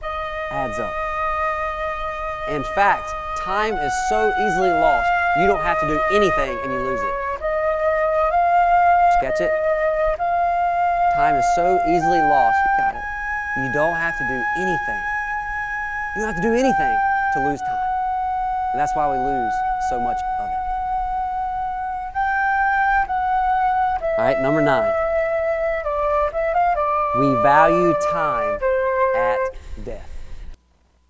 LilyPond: \new Staff \with { instrumentName = "flute" } { \time 4/4 \tempo 4 = 65 dis''1 | fis''4 f''4 dis''4 cis''4 | dis''4 f''4 dis''4 f''4~ | f''4 g''4 gis''2~ |
gis''2 g''4 fis''4~ | fis''1 | g''4 fis''4 e''2 | d''8 e''16 f''16 d''2 c''4 | }